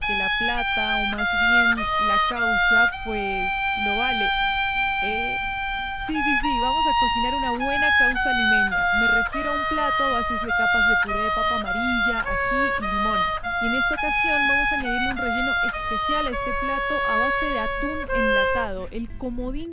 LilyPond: \new Staff \with { instrumentName = "oboe" } { \time 4/4 \tempo 4 = 103 gis''4 g''4 f''4 dis''4 | f''4 g''2.~ | g''2~ g''8 gis''8 ais''4~ | ais''4 gis''4 fis''4 f''4 |
dis''2 f''4 dis''4 | f''4 cis''4 dis''4 f''4 | gis''4. fis''8 f''4 dis''4 | cis''2. c''4 | }